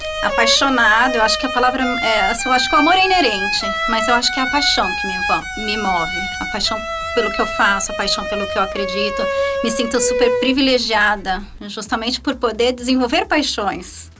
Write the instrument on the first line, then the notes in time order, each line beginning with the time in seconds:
violin
0.00 D#5
0.29 C#5
0.56 D#5
1.80 F5
2.37 G5
3.01 G#5
3.60 E5
4.22 F#5
4.82 G#5
5.41 F#5
6.64 E5
7.86 D#5
8.74 C#5
9.94 B4